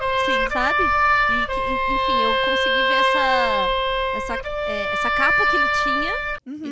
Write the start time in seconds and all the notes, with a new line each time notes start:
0.00 C5
0.50 D5
1.48 C5
4.43 D5